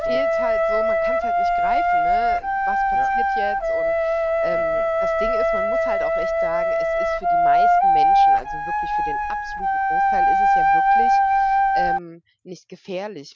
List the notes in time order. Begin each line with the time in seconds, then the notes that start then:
0.00 E5
1.20 F5
2.41 G5
3.60 E5
7.21 F5
7.79 G5
8.43 G#5
9.59 G5